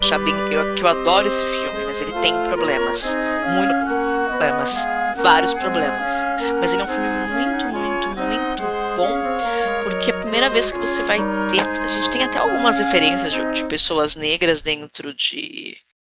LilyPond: <<
  \new Staff \with { instrumentName = "flute" } { \time 4/4 \tempo 4 = 140 d''2 dis''2~ | dis''4 f''4 cis''4 dis''4 | f''4 fis''4 dis''4 f''4 | fis''2 f''4 fis''4~ |
fis''4 f''8 fis''8 gis''4 fis''4~ | fis''4 f''2 dis''4~ | dis''4 cis''2 c''4~ | c''4 f''2 dis''4 | }
  \new Staff \with { instrumentName = "oboe" } { \time 4/4 b'2 c''2~ | c''2 ais'4 gis'4~ | gis'4 fis'2 gis'4 | fis'4 gis'2 ais'4 |
gis'2 cis''4 dis''4 | c''4 cis''2. | c''4 gis'4 ais'4 gis'4~ | gis'1 | }
  \new Staff \with { instrumentName = "clarinet" } { \time 4/4 g'1 | gis'4 f'2 dis'4 | cis'2 b2 | cis'4 gis4 cis'2 |
dis'4 cis'8 dis'8 f'4 dis'4 | gis'2 ais'2 | gis'8 fis'8 f'4 dis'2~ | dis'4 cis'2 dis'4 | }
  \new Staff \with { instrumentName = "bassoon" } { \time 4/4 g2 c'2 | gis4 a4 ais4 c'4 | cis'4 ais4 b4 gis4 | ais4 c'4 cis'4 ais4 |
c'4 cis'4 cis4 c'4 | gis4 cis'8 c'8 ais8 gis8 fis4 | gis4 cis4 g4 gis4 | gis,4 cis4 cis'4 c'4 | }
>>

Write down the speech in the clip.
bem, eu, que eu adoro esse filme, mas ele tem problemas, muitos problemas, vários problemas. Mas ele é um filme muito, muito, muito bom, porque é a primeira vez que você vai ter, a gente tem até algumas referências de, de pessoas negras dentro de